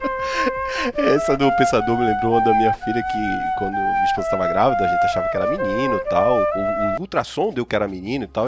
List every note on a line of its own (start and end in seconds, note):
0.00 0.92 C5
0.94 1.15 D5
1.15 1.38 E5
1.39 1.74 F5
1.75 2.30 F#5
2.30 2.76 G5
2.79 3.71 F#5
3.71 4.17 G5
4.17 4.63 E5
4.66 5.12 F5
5.12 5.33 E5
5.33 5.56 D5
5.57 6.04 C5
6.04 6.51 D5
6.51 6.97 E5